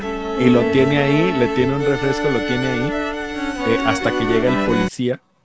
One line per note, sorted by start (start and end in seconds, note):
0.00 1.79 A3
0.00 1.79 C#4
0.00 3.56 A4
0.00 1.79 E5
1.79 3.55 D4
1.79 3.35 D4
1.79 2.90 F#5
2.91 3.13 E5
3.13 4.46 F#5
3.35 3.56 C#4
3.55 3.78 B3
3.55 4.00 C#4
3.55 4.00 C#5
3.80 4.02 A#3
4.00 4.24 B3
4.00 4.88 D4
4.00 4.44 F#4
4.25 4.46 A3
4.45 4.68 G3
4.45 4.88 B4
4.45 4.68 E5
4.68 4.88 F#3
4.68 4.88 F#5